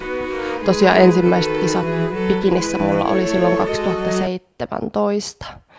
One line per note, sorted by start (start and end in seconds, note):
0.00 0.30 B3
0.00 0.90 D#4
0.00 0.60 F#4
0.00 3.04 B4
0.30 0.60 A#3
0.60 1.21 G#3
0.60 1.23 G#4
0.90 1.21 E4
1.22 1.82 D#3
1.22 2.44 F#4
1.22 1.84 A4
1.82 2.11 E3
1.82 2.14 G#4
2.11 2.42 F#3
2.11 2.44 A4
2.44 2.75 G#3
2.44 3.66 E4
2.44 3.05 B4
2.78 3.05 E3
3.05 3.66 A3
3.05 4.27 A4
3.05 3.66 C#5
3.66 3.97 G#3
3.66 4.27 F#4
3.66 4.27 D#5
3.97 4.27 F#3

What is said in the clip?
Tosiaan ensimmäiset kisat bikinissä mulla oli silloin 2017.